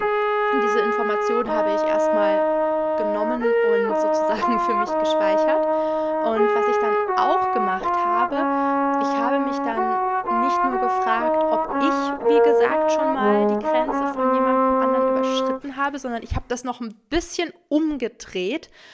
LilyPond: \new Staff \with { instrumentName = "trombone" } { \time 4/4 \tempo 4 = 123 gis'2. dis'4~ | dis'2. ais'4 | dis'4 f'4 dis'2~ | dis'4 gis'4. fis'4. |
f'4 cis'2. | fis'4 f'4 fis'4 dis'4 | cis'4 ais4 dis'4 gis4 | dis'8 cis'8 c'2. | }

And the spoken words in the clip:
Diese Information habe ich erstmal genommen und sozusagen für mich gespeichert. Und was ich dann auch gemacht habe, ich habe mich dann nicht nur gefragt, ob ich, wie gesagt, schon mal die Grenze von jemandem anderen überschritten habe, sondern ich habe das noch ein bisschen umgedreht